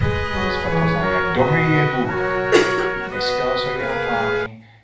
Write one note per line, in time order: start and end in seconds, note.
0.00 0.34 G#3
0.00 1.03 G#4
0.00 1.02 B4
0.00 0.67 D#5
0.34 0.68 F#3
0.69 1.02 E3
0.69 1.38 C#5
1.02 1.37 F#3
1.02 3.79 F#4
1.02 1.37 A#4
1.37 2.06 B2
1.37 2.06 B4
1.37 2.07 D#5
2.07 3.10 F#3
2.07 3.11 A#4
2.07 3.10 C#5
3.10 3.79 B3
3.10 4.46 B4
3.10 3.79 D#5
3.80 4.13 A#3
3.80 4.46 G#4
3.80 4.46 F5
4.13 4.46 G#3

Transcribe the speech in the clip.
A my jsme poznali, jak dobrý je Bůh, jak skvělé jsou jeho plány,